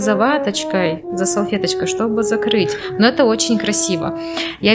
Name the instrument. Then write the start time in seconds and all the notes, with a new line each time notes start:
horn
0.00 C4
0.23 C#4
0.51 D#4
1.03 F4
1.53 F#4
2.02 G#4
2.80 F#4
3.07 E4